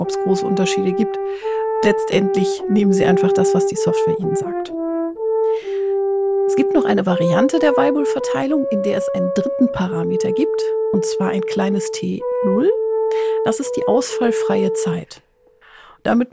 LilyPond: \new Staff \with { instrumentName = "horn" } { \time 4/4 \tempo 4 = 128 g'2. a'4~ | a'8 g'4 fis'8 g'2 | a'4 g'8 f'8 e'4 a'4 | g'2. c''4 |
b'4 a'8 b'8 cis''2~ | cis''4 a'2.~ | a'2 b'4 a'4~ | a'4 b'4 a'2 | }